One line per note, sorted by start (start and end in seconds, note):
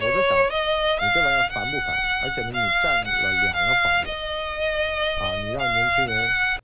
0.00 0.50 C#5
0.50 0.98 D#5
0.98 1.49 F5
1.49 2.51 F#5
2.53 3.04 F5
3.05 3.53 F#5
3.53 4.04 F5
4.05 5.57 D#5
5.59 6.07 F5
6.07 6.58 F#5